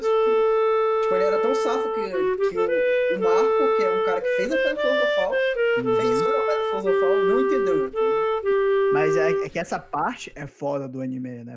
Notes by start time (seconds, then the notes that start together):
0.00 A4
2.10 F#4
2.37 G4
2.54 A4
2.67 B4
3.19 A4
4.21 B4
4.49 C5
4.75 D5
5.29 C5
5.55 A#4
5.83 A4
6.83 G4
7.92 A4
8.43 G4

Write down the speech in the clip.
Tipo, tipo ele era tão safo que, que o, o Marco, que é um cara que fez a Pedra Filosofal, Uhum. fez uma Pedra Filosofal, não entendeu. Então, Mas é, é que essa parte é foda do anime, né?